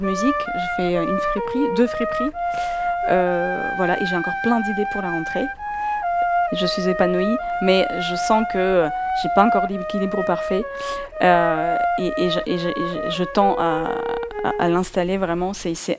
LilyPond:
\new Staff \with { instrumentName = "flute" } { \time 4/4 \tempo 4 = 130 d''4 f''4 d''4 ais'4 | dis''4 f''2 g''4~ | g''1 | gis''4 f''4 dis''2 |
f''2. fis''4 | f''4 dis''2 cis''4 | dis''4 f''4 dis''4 cis''4 | dis''8 cis''8 b'4 ais'4 gis'4 | }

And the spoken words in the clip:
de musique, j'ai fait une friperie, deux friperies, euh, voilà, et j'ai encore plein d'idées pour la rentrée. Je suis épanouie, mais je sens que j'ai pas encore l'équilibre parfait, euh, et, je, tends à, l'installer vraiment. C'est